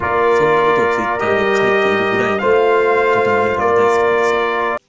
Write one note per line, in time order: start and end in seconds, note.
0.00 1.22 A#3
0.00 1.19 F4
0.00 2.40 A#4
0.00 1.19 D5
1.19 2.41 G3
1.19 2.39 G4
1.19 2.39 D#5
2.39 3.58 A3
2.39 4.78 F4
2.39 3.60 C5
2.39 3.58 F5
3.58 4.78 A#3
3.58 4.78 A#4
3.58 4.78 D5